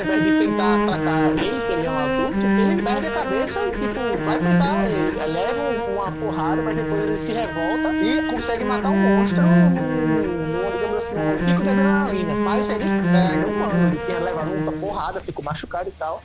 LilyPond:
\new Staff \with { instrumentName = "cello" } { \time 4/4 \tempo 4 = 129 dis'4 gis4 dis4 ais4 | c'4 g4 gis8 ais8 c'8 ais8 | gis8 ais8 dis8 f8 g8 dis8 ais4~ | ais4 dis2. |
dis'2 ais8 gis8 g4 | f4 dis4 ais2 | dis8 f8 g4 gis4. g8 | f8 dis8 gis8 f8 ais4 dis4 | }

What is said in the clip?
invés de tentar atracar ele, que ele é um adulto, ele perde a cabeça e, tipo, vai peitar ele. Leva um- uma porrada, mas depois ele se revolta e consegue matar o monstro num, digamos assim, num pico de adrenalina. Mas ele é ainda humano, ele tinha levado uma porrada, ficou machucado e tal.